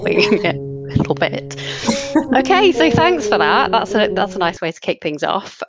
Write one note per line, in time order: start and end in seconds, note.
0.00 0.44 G#3
0.44 1.81 C#3
1.83 2.27 C#4
2.27 2.73 C4
2.74 3.18 A#3
3.18 3.64 G#3
3.64 3.86 F#3
3.89 4.08 G#3
4.08 4.54 F#3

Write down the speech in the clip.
Winging it little bit. okay, so thanks for that. That's a that's a nice way to kick things off.